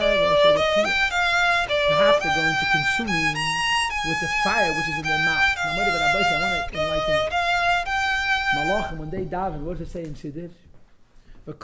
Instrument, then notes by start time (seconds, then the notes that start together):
violin
0.00 D5
0.56 D#5
0.84 G5
1.10 F5
1.68 D5
2.20 G5
3.07 G#5
3.35 A#5
3.90 G#5
5.03 G5
5.56 F5
6.74 D#5
7.30 F5
7.85 G5